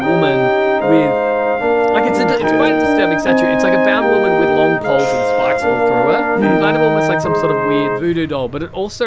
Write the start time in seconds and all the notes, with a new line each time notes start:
0.00 C#4 D#4 G4 G5
0.80 G#3 C5 F5
1.59 A#3 D4 A#4
2.42 D#4 G5
2.83 D4
3.23 C4 C5 G#5
3.99 A#3 G4 G5
4.81 G#3 C5 F5
5.60 A#3 D4 A#4
6.41 D#3 D#4 G5
7.23 G#3 G#4 C5